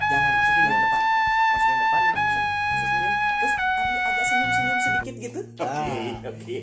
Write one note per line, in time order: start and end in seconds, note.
0.00 0.69 G#5
0.69 2.14 A5
2.15 3.58 G#5
3.58 5.02 F#5